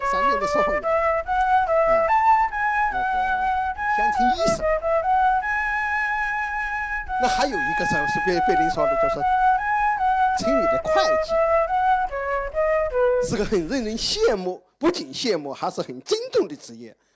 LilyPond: \new Staff \with { instrumentName = "flute" } { \time 4/4 \tempo 4 = 144 cis''4 d''4 e''4 fis''4 | e''4 a''4 gis''4 fis''4~ | fis''4 gis''4 fis''8 e''8 dis''8 e''8 | fis''4 gis''2.~ |
gis''4 fis''4 gis''2 | fis''4 e''4 fis''4 gis''4 | fis''4 e''4 dis''4 e''4 | fis''4 cis''4 dis''4 b'4 | }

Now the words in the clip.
商店的售货员，哎，那个乡村医生。那还有一个是是被被人说的，就是。村里的会计是个很令人羡慕，不仅羡慕，还是很尊重的职业。